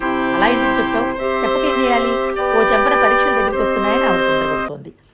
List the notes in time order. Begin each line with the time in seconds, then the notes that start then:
0.00 C3 E4 G4 C5
1.14 C4 G4 C5 E5
2.35 B3 D5 G5
3.51 C4 C5 D#5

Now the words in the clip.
అలా ఎందుకు చెప్పావు? చెప్పకేం చేయాలి? ఓ చెంపన పరీక్షల దగ్గరికి వస్తున్నాయని ఆవిడ తొందరపడుతోంది.